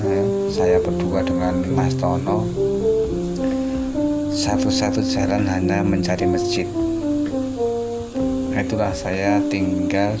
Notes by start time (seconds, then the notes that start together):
0.01 G3
0.55 A3
0.84 F3
1.10 C4
1.69 C3
2.26 F3
2.55 G3
2.80 A3
3.10 F3
3.37 C4
3.94 D4
4.50 C4
5.60 F3
6.19 F4
6.73 E4
7.00 D4
7.30 C4
7.56 A#3
8.13 C4
8.68 C#4
9.23 D4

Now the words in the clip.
ya saya berdua dengan Mas Tono satu-satu jalan hanya mencari masjid. Itulah saya tinggal